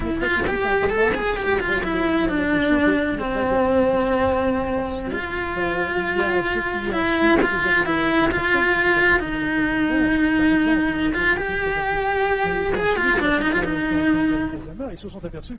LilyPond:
\new Staff \with { instrumentName = "cello" } { \time 4/4 \tempo 4 = 132 e'8 f'8 g'4 a'8 gis'8 g'8 f'8 | e'4 d'2 c'4~ | c'2.~ c'16 f'8.~ | f'2.~ f'16 e'8.~ |
e'16 f'4 e'4 f'4.~ f'16~ | f'16 dis'2.~ dis'8.~ | dis'8 f'8 g'2. | gis'8 f'8 d'8 dis'16 f'16 dis'2 | }